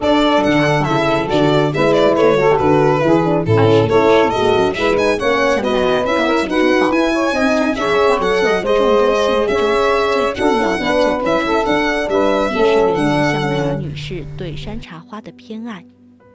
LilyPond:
<<
  \new Staff \with { instrumentName = "violin" } { \time 4/4 \tempo 4 = 139 d''4 fis''4 e''4 d''4 | e''8 d''8 cis''4 b'2 | a'4 cis''4 dis''4 e''8 gis''8 | fis''4 dis''4 e''4 fis''4 |
gis''2 e''4 fis''4 | dis''2 e''2 | fis''2 e''4 fis''4 | e''2 fis''2 | }
  \new Staff \with { instrumentName = "saxophone" } { \time 4/4 a'1 | b'4. a'4. gis'4 | e'4 a'2 b'4 | cis''4 b'4. ais'8 b'4~ |
b'8 cis''8 dis''4 cis''4. dis''8 | c''2 cis''2 | a'4 b'4. a'4. | b'4 a'2. | }
  \new Staff \with { instrumentName = "horn" } { \time 4/4 d'2 e'4 fis'4 | e'4. fis'16 g'16 fis'4 e'8 d'8 | cis'4 e'4 fis'4 e'8 dis'8 | cis'4 fis'4 e'4 fis'4 |
e'4 dis'4 gis'4 a'4 | gis'1 | fis'8 e'8 d'4 e'4 d'4~ | d'4 cis'4 d'4 cis'4 | }
  \new Staff \with { instrumentName = "tuba" } { \time 4/4 d'4 d4 cis4 d4 | gis4 a4 d4 e4 | a,4 a4 gis8 fis8 gis4 | ais4 b4 cis'4 dis'4 |
e'4 c'4 cis'4 fis4 | gis2 cis'2 | d'8 cis'8 b4 cis'4 d'4 | g4 a4 d2 | }
>>